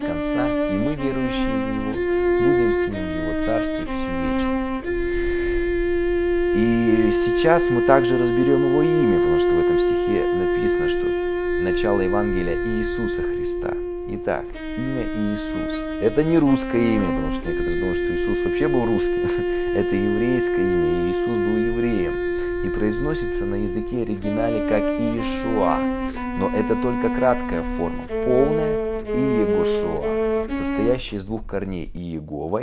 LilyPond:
\new Staff \with { instrumentName = "viola" } { \time 4/4 \tempo 4 = 62 d'4 c'4 f'4 dis'4 | c'4 f'2.~ | f'1~ | f'2. dis'4~ |
dis'4 c'4 f'2~ | f'1~ | f'4 d'4 c'4 b4~ | b4 a4 gis4 a8 cis'8 | }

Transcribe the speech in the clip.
конца, и мы, верующие в него, будем с ним в его царстве всю вечность. И сейчас мы также разберем его имя, потому что в этом стихе написано, что начало Евангелия Иисуса Христа. Итак, имя Иисус. Это не русское имя, потому что некоторые думают, что Иисус вообще был русским. Это еврейское имя, и Иисус был евреем. И произносится на языке оригинале как Иешуа. Но это только краткая форма. Полная Иегошуа состоящий из двух корней Иегова,